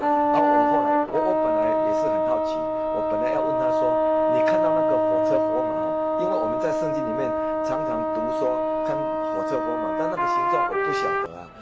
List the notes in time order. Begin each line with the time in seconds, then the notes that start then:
0.00 D4
1.08 D#4
10.16 F4
10.71 G4